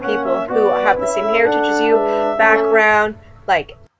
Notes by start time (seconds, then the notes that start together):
0.00 A#3 C#4 C#5 F#5
0.23 E5
0.47 B3 F#4 B4 D5
0.95 C#4 E4 E5
1.19 A4
1.43 D4 F#5
1.89 G#3 B4 E5
2.37 A3 C#4 A4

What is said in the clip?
people who have the same heritage as you, background, like